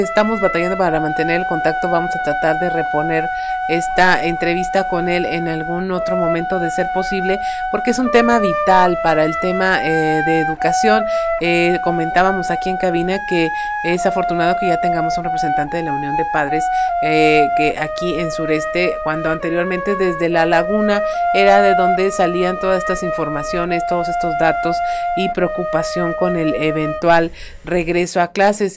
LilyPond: \new Staff \with { instrumentName = "flute" } { \time 4/4 \tempo 4 = 71 e''4 fis''2.~ | fis''2. e''8 fis''8~ | fis''4. d''4 e''4 g''8~ | g''8 fis''8 e''8 fis''2 gis''8~ |
gis''8 f''4. fis''8 gis''4 fis''8 | f''4 dis''2 cis''4 | dis''4 f''4 dis''2 | f''2 dis''2 | }